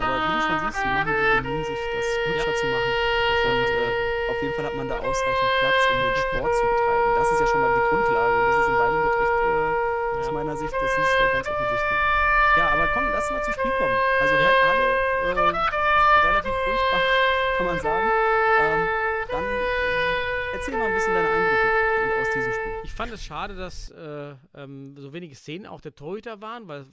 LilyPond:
\new Staff \with { instrumentName = "oboe" } { \time 4/4 \tempo 4 = 84 dis'4 g'8 a'8 ais'2~ | ais'2. c''4~ | c''4 ais'2.~ | ais'2. c''4 |
d''2. c''4~ | c''4. d''16 e''16 d''4 c''4~ | c''4 a'2 b'4~ | b'4 a'2. | }